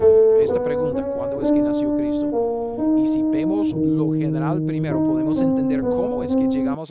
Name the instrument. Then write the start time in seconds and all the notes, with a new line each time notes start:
tuba
0.00 A3
0.48 B3
0.93 C#4
1.41 D4
2.32 A#3
2.77 D#4
3.71 D#3
4.90 D#4
5.35 C4
5.82 B3
6.28 C4